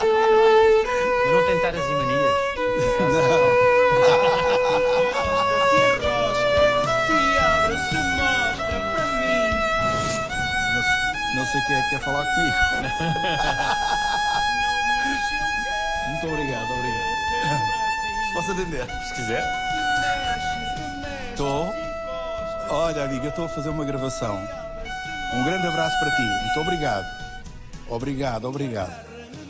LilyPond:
\new Staff \with { instrumentName = "violin" } { \time 4/4 \tempo 4 = 70 a'4 b'4 cis''4 b'4~ | b'2 cis''4 d''4 | e''4 fis''4 e''2 | fis''4 gis''4 fis''4 gis''4~ |
gis''2. a''4~ | a''2 fis''2~ | fis''4 e''2.~ | e''4 fis''2. | }